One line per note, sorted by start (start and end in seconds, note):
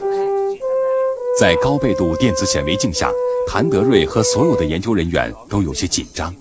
0.00 0.58 G4
0.60 1.16 C5
1.16 1.74 B4
1.74 2.92 C5
2.93 3.51 B4
3.52 4.10 G4
4.10 4.69 B4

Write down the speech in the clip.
哎，在高倍度电子显微镜下，谭德瑞和所有的研究人员都有些紧张。